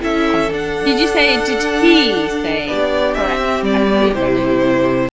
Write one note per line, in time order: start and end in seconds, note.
0.00 0.50 C#4
0.00 0.48 E4
0.00 2.66 A4
0.00 0.52 E5
0.50 2.66 D4
0.50 3.41 D4
0.50 2.67 F#5
2.66 3.15 B3
2.66 5.09 G4
2.66 3.14 D5
3.14 3.61 C4
3.14 3.63 E5
3.41 3.89 C4
3.61 4.10 G3
3.61 4.13 D5
3.89 4.14 B3
4.13 5.09 C3
4.13 5.09 E4
4.13 5.09 C5